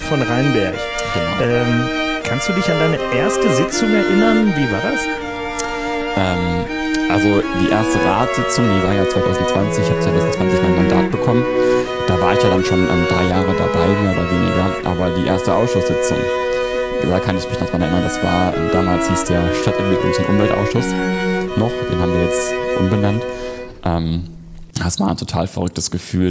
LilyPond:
<<
  \new Staff \with { instrumentName = "violin" } { \time 4/4 \tempo 4 = 81 g''4 f''4 g''4 f''4 | dis''4 f''4 g''4 f''4~ | f''4 g''4 gis''4 e''4 | dis''4 cis''2 b'4 |
dis''4 fis''4 e''2 | dis''1 | fis''4 e''4 dis''4 cis''4 | fis''4 dis''2. | }
  \new Staff \with { instrumentName = "violin" } { \time 4/4 dis''4 d''4 dis''4 d''4 | c''4 ais'2.~ | ais'2 cis''2 | b'2 ais'4 fis'4 |
b'4 cis''4 b'4 cis''4 | b'1 | dis''4 gis'8 ais'8 b'2 | ais'4 b'2. | }
  \new Staff \with { instrumentName = "viola" } { \time 4/4 ais'2.~ ais'8 gis'8 | g'4 f'4 dis'4 d'4~ | d'4 dis'4 e'4 fis'4~ | fis'4 gis'4 fis'8 e'8 dis'4 |
fis'2 gis'4 fis'4~ | fis'1 | dis'4 e'4 fis'4. e'16 dis'16 | cis'8 fis'2.~ fis'8 | }
  \new Staff \with { instrumentName = "cello" } { \time 4/4 dis'4 ais4 dis'4 ais4 | c'4 d'4 dis'4 ais4~ | ais4 dis'4 cis'8 b8 ais4 | b4 e4 fis4 b,4 |
b4 ais4 gis4 ais4 | b1~ | b4 cis'4 dis'8 e'8 fis'4 | fis4 b2. | }
>>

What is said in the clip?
von Rheinberg. Genau. Ähm, kannst du dich an deine erste Sitzung erinnern? Wie war das? Ähm, also die erste Ratssitzung, die war ja 2020, ich habe 2020 mein Mandat bekommen. Da war ich ja dann schon ähm, drei Jahre dabei, mehr oder weniger. Aber die erste Ausschusssitzung, da kann ich mich noch dran erinnern, das war, ähm, damals hieß der Stadtentwicklungs- und Umweltausschuss noch, den haben wir jetzt umbenannt. Ähm, das war ein total verrücktes Gefühl.